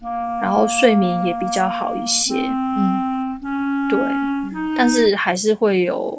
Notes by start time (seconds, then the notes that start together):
0.00 A#3
2.26 C4
3.39 C#4
4.51 D#4